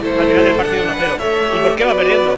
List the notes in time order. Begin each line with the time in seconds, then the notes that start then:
0.00 A3 E4 A4 C5
0.58 D4 F#5
0.92 B4
1.18 A3 A4 C#5 E5
1.49 G4
1.77 B3 F#4 B4 D5